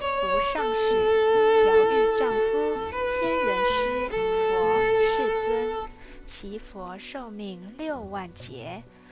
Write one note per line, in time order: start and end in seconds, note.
0.00 0.56 C#5
0.56 2.91 A4
2.91 4.09 B4
4.11 5.87 A4